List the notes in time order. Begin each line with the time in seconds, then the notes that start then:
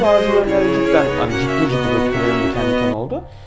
0.00 G#3 G#4 C5 D#5
0.27 F#4
0.44 C#3 E4 G#4 C#5
0.85 C#4
1.06 B3 D#4
1.28 A#3 C#4 F#4 F#5
1.47 E5
1.69 B3 D#5
2.11 A#3 C#4 E5
2.54 B3 D#5